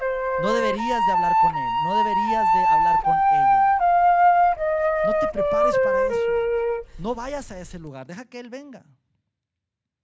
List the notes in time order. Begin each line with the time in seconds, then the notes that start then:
0.00 C5
0.77 A#5
1.14 A5
1.52 A#5
2.26 A5
3.03 G5
3.79 F5
4.56 D#5
5.35 D5
5.72 C5
6.09 A#4